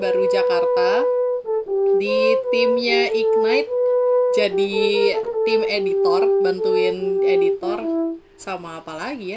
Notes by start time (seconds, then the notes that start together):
0.00 B4
1.44 A4
1.66 G4
2.05 C5
2.43 B4
2.87 G4
3.07 A4
3.67 B4
4.49 G4
4.72 A4
4.93 A#4
5.13 A4
5.24 A#4
5.33 A4
5.75 G4
6.56 A4
6.97 G4
7.62 F4
7.79 E4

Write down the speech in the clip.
Baru Jakarta. Di timnya Ignite jadi tim editor, bantuin editor sama apa lagi